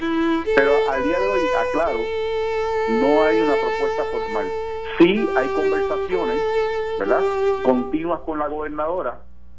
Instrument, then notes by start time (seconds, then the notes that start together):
violin
0.00 E4
0.45 A4
0.91 B4
1.85 A4
5.15 G4
6.10 A4
7.02 G4